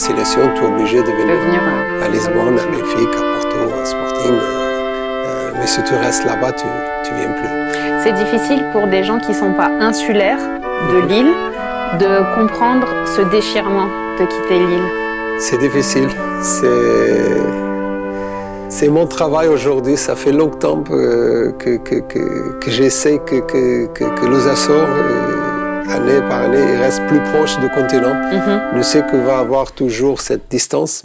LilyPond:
<<
  \new Staff \with { instrumentName = "flute" } { \time 4/4 \tempo 4 = 65 a'4 c''2 d''4 | e''2 g''4 fis''4~ | fis''1~ | fis''8 e''8 d''8 cis''8 d''8 cis''4.~ |
cis''4. d''4 b'4. | c''1~ | c''2 d''2 | b'2 e''2 | }
  \new Staff \with { instrumentName = "oboe" } { \time 4/4 e'4 a'2 b'4 | c''2 a'2~ | a'2.~ a'8 d''8 | cis''8 b'8 a'8 gis'4 a'4.~ |
a'2~ a'8 g'4.~ | g'1~ | g'2 a'2 | g'1 | }
  \new Staff \with { instrumentName = "clarinet" } { \time 4/4 c'4 e'4 f'2 | g'2 e'4 d'4~ | d'2. e'8 fis'8~ | fis'8 b4 e'2~ e'8~ |
e'4. d'2~ d'8~ | d'8 e'2.~ e'8~ | e'2 d'2~ | d'2 c'4 d'4 | }
  \new Staff \with { instrumentName = "bassoon" } { \time 4/4 a4. g8 f4 d'4 | c'2 cis'4 d'4 | d2 d'4 cis'8 b8 | a8 gis8 fis8 e4 a4.~ |
a4 g8 fis4 g4 g,8~ | g,8 c2.~ c8 | c'4 e4 fis2 | g2 c'2 | }
>>